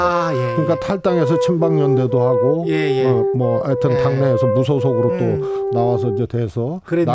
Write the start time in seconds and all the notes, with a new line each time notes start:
0.00 C5
1.05 B4
1.59 G4
2.08 B4
2.62 G4
3.40 C5
3.67 B4
4.16 C5
4.69 B4
5.23 G4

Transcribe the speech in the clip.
아, 예, 그러니까 예. 탈당해서 친박 연대도 하고 예, 예. 어, 뭐 하여튼 당내에서 무소속으로 음. 또 나와서 이제 돼서 그랬네요.